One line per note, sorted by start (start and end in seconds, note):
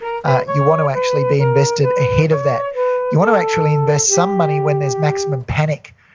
0.00 0.23 A#4
0.24 0.44 B4
0.44 0.90 C#5
0.92 1.36 B4
1.36 1.80 A#4
1.80 2.26 B4
2.28 2.73 C#5
2.73 3.18 B4
3.18 4.06 A4
4.06 5.42 G4